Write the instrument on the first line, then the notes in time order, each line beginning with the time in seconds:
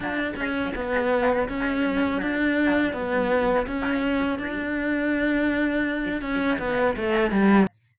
cello
0.00 D4
0.36 C#4
0.75 B3
1.48 C#4
2.21 D4
2.93 B3
3.67 C#4
4.38 D4
6.21 C#4
6.59 B3
6.96 A3
7.31 G3